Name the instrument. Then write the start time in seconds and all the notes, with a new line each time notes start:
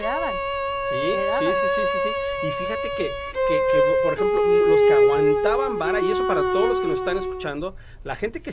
violin
0.00 C#5
3.34 C5
4.16 G#4
5.83 F#4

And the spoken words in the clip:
daban. Sí, sí, sí, sí, sí, sí. Y fíjate que, que, que, por ejemplo, los que aguantaban vara, y eso para todos los que nos están escuchando, la gente que